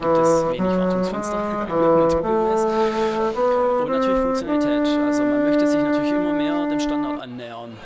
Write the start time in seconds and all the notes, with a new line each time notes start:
0.00 E3
0.58 F#3
1.11 G#3
1.67 E3
2.22 A3
3.33 B3
3.86 C4
4.46 D4